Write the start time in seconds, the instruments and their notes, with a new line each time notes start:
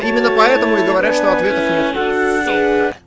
0.00 cello A3, horn F#4, clarinet C#5 A5
0.50 horn E4
0.97 cello B3, horn D4, clarinet B4 G#5
1.46 cello C#4, horn E4
1.93 cello D4, horn F#4, clarinet A4 F#5
2.42 horn G#4, clarinet B4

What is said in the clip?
Именно поэтому и говорят, что ответов нет. Сука.